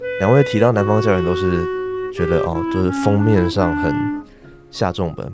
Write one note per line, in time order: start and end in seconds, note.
0.00 0.70 B4
0.74 2.13 F#4
2.14 2.49 G4
2.50 2.84 E4
2.84 3.17 C#4
3.17 3.34 D4
3.34 3.51 E4
3.53 4.22 D4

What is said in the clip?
两位提到南方家人，都是觉得哦，就是封面上很下重本吗。